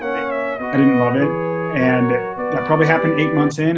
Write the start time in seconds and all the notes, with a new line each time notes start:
0.00 A#3 C#4 C#5 F#5
0.31 E5
0.58 B3 F#4 B4 D#5
1.16 E3 G#4 C#5
1.75 F#3 F#4 A#4
2.36 B3 B4 D5
2.97 G4